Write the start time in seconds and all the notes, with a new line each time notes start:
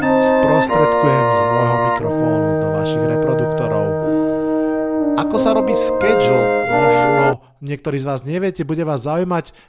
0.00 C4 D#4 C5 A5
0.67 A#3 F4 D5 A#5
2.00 D#3 D#4 A#4 G5
4.03 D#4
5.00 D4
5.33 C4 C5
5.66 A#3
6.00 G#3 F5
6.67 A#3 D4 A#4
7.02 G#4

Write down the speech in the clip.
sprostredkujem z môjho mikrofónu do vašich reproduktorov. Ako sa robí schedule, možno niektorí z vás neviete, bude vás zaujímať.